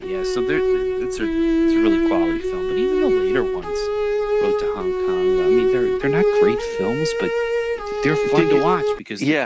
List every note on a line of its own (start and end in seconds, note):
0.02 1.19 F#4
1.19 2.39 E4
2.39 3.59 F#4
3.63 4.79 G#4
4.79 5.99 F#4
6.00 6.58 G#4
6.58 7.78 A#4
7.78 8.98 G#4